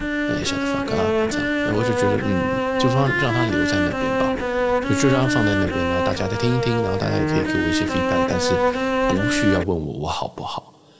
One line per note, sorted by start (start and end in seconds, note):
0.00 0.42 D4
0.45 0.86 C#4
0.86 1.30 A3
1.30 1.74 D4
1.74 2.18 B3
2.21 3.06 C4
3.06 3.28 F4
3.28 3.49 E4
3.49 3.91 D4
3.91 4.35 C4
4.40 4.83 B3
4.83 5.23 C#4
5.23 5.67 D4
5.70 6.14 C4
6.15 7.02 A#3
7.03 7.45 D#3
7.45 7.88 D#4
7.88 8.30 C4
8.30 8.74 B3
8.74 9.17 C4
9.17 9.60 D4